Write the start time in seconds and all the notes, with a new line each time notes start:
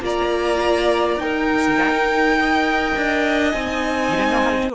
0.00 A#3 F4 D5 A#5
1.16 D#4 A#4 G5
2.36 A#4 D#5
2.96 D4
3.51 C4 D#4 G#5